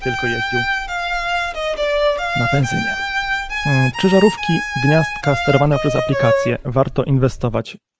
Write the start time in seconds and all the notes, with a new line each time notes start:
0.00 G5
0.87 F5
1.54 D#5
1.76 D5
2.18 F5
2.63 G5
3.49 G#5
3.93 A#5
4.37 G#5
5.22 F5
5.72 D#5
6.11 C#5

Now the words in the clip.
tylko jeździł na benzynie. Mm, czy żarówki gniazdka sterowane przez aplikację warto inwestować?